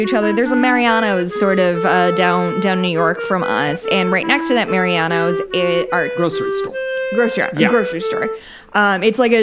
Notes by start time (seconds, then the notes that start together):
0.00 F#4
0.18 E4
0.42 D4
0.85 B4
1.28 G#4
1.72 A4
2.92 G#4
3.14 A#4
3.39 B4
3.81 A4
4.19 E4
4.64 A4
5.07 G4
5.47 F#4
5.86 B4
6.29 G4
6.70 C5
7.57 B4
7.98 A4